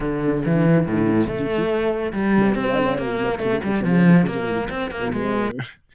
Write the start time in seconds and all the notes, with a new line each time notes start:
0.00 D3
0.45 E3
0.86 A2
1.27 A3
2.12 G3
2.55 C4
2.98 A#3
3.39 A3
3.63 G3
3.84 F3
4.26 A#3
4.69 C4
4.90 A#3
5.13 G#3